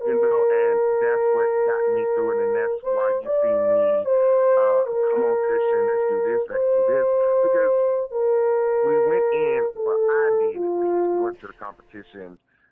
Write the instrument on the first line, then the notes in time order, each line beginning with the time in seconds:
horn
0.00 A#4
2.82 C5
3.25 D5
4.05 C5
4.86 A#4
6.51 C5
8.11 A#4
9.76 A4
10.54 F4